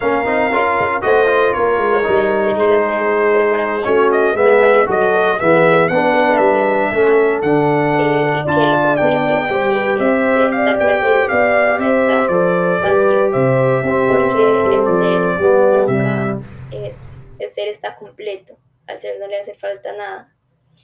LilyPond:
<<
  \new Staff \with { instrumentName = "trumpet" } { \time 4/4 \tempo 4 = 117 f''2 dis''4 cis''4~ | cis''4 c''2~ c''8 cis''8 | dis''8 e''4 dis''4 e''4 fis''8~ | fis''8 e''2 fis''4.~ |
fis''8 a''4 g''2 e''8~ | e''8 f''8 g''4 f''4 e''4 | d''2 e''2~ | e''4 d''2 e''4 | }
  \new Staff \with { instrumentName = "horn" } { \time 4/4 ais'2 c''4 ais'4~ | ais'4 gis'2~ gis'8 fis'8~ | fis'8 gis'4 a'4 gis'4 b'8~ | b'4. a'2~ a'8~ |
a'8 d''2 c''8 b'8 c''8~ | c''8 d''4 c''8 d''4 c''4~ | c''4 b'4 c''4 g'4 | a'2 g'2 | }
  \new Staff \with { instrumentName = "trombone" } { \time 4/4 cis'8 dis'8 f'4 fis'8 f'4. | dis'2.~ dis'8 cis'8~ | cis'8 b4 fis'4 b4 d'8~ | d'4. cis'4 d'4.~ |
d'8 f'4 d'4 g'4.~ | g'1 | a'4 g'2 c'4~ | c'2 b4 g4 | }
  \new Staff \with { instrumentName = "tuba" } { \time 4/4 ais8 c'8 cis'4 a4 ais8 gis8 | g4 gis2~ gis8 a8~ | a8 gis4 fis4 e4 b8~ | b8 g4 a4 d4.~ |
d8 d'4 b4 g4 c'8~ | c'4 b8 a8 b4 c'4 | f4 g4 c4 c'8 b8 | a8 g8 f4 g4 c4 | }
>>